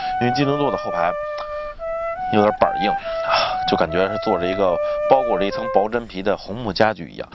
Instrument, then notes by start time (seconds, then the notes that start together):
flute
0.00 F#5
0.40 D5
1.78 E5
2.15 F#5
2.58 G5
3.02 E5
3.44 F#5
3.86 E5
4.66 D5
5.49 C5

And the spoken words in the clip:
因为金牛座的后排。有点板硬啊，就感觉是坐着一个包裹着一层薄真皮的红木家具一样。